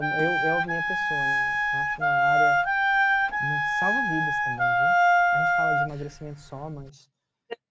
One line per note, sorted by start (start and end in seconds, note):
0.00 0.65 G5
0.67 1.97 G#5
2.00 2.64 F5
2.64 3.29 G5
3.30 4.57 G#5
4.57 5.88 F5